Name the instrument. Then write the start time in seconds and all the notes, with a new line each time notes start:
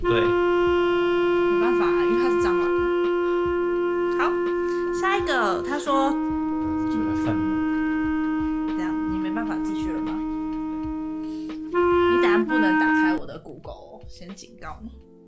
clarinet
0.02 F4
5.85 D#4
11.71 F4
12.45 D#4